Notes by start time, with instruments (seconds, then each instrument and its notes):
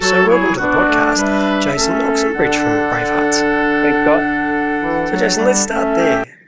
0.00 bassoon F#3, clarinet F#4, oboe A4, flute C#5
0.28 clarinet E4, oboe G#4
0.56 bassoon B3, clarinet D4, oboe F#4, flute D5
0.86 bassoon A3
1.15 bassoon G3, oboe B4, flute E5
1.76 bassoon A3, clarinet C#4, oboe A4
2.32 bassoon D3, clarinet D4, flute F#5
4.81 bassoon E3
5.11 bassoon F#3
5.38 bassoon G3
5.68 bassoon A3, clarinet C#4, flute E5
5.97 oboe G4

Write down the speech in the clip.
So welcome to the podcast, Jason Oxenbridge from Bravehearts. Thanks, Scott. So Jason, let's start there.